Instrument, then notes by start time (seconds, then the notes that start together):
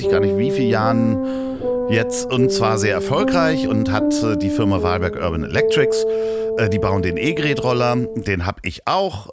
tuba
0.01 G3
0.79 C4
1.61 B3
2.35 G3
3.18 C4
3.98 D4
4.75 G#3
5.54 A3